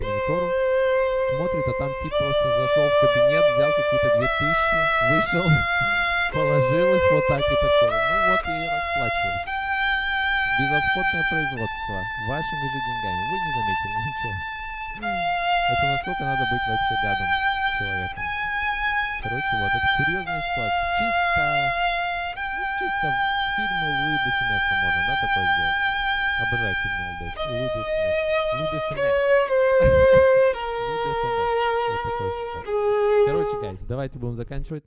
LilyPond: \new Staff \with { instrumentName = "violin" } { \time 4/4 \tempo 4 = 57 c''2 d''2 | e''4 f''4 c''4 d''8 e''8 | f''4 g''2 a''4~ | a''2~ a''16 f''4 g''8.~ |
g''4~ g''16 gis''4 g''4 f''8.~ | f''4~ f''16 g''2~ g''8.~ | g''2 dis''4. cis''8 | c''4 ais'2 gis'4 | }